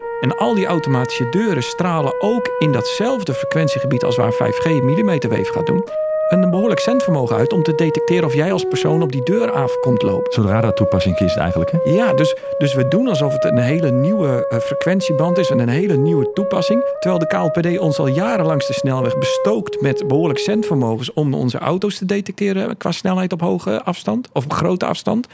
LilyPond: \new Staff \with { instrumentName = "horn" } { \time 4/4 \tempo 4 = 92 ais'2. b'4~ | b'4 cis''4 b'2 | ais'4 dis''4 cis''4 ais'4~ | ais'4 fis'4 b'2 |
cis''4 dis''8 cis''8 c''4 cis''4 | dis''4 cis''2 c''4 | gis'4 cis''4 dis''4 cis''4~ | cis''4 c''4 gis'2 | }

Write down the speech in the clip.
En al die automatische deuren stralen ook in datzelfde frequentiegebied als waar 5G millimeterwave gaat doen. Een behoorlijk zendvermogen uit om te detecteren of jij als persoon op die deur af komt lopen. Zo'n radartoepassing is het eigenlijk. Hè? Ja, dus, dus we doen alsof het een hele nieuwe eh, frequentieband is en een hele nieuwe toepassing. Terwijl de KLPD ons al jaren langs de snelweg bestookt met behoorlijk zendvermogens om onze auto's te detecteren qua snelheid op hoge afstand of op grote afstand.